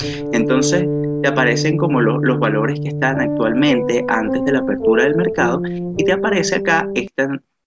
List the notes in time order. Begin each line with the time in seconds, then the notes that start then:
0.00 D3
3.13 D4
3.66 B3
4.25 C4
4.80 A3
5.38 F3
5.95 G3